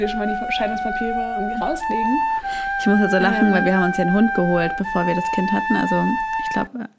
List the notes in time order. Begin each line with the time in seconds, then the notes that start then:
0.00 F#5
1.79 A5
2.42 G5
4.82 A5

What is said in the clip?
dir schon mal die Scheidungspapiere irgendwie rauslegen. Ich muss ja so lachen, ähm, weil wir haben uns ja einen Hund geholt, bevor wir das Kind hatten. Also ich glaube,